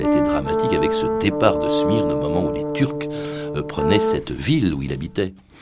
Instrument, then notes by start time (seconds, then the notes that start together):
bassoon
0.00 D4
0.44 A3
1.26 D3
3.75 A3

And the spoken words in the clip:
a été dramatique avec ce départ de Smyrne au moment où les Turcs euh, prenaient cette ville où il habitait.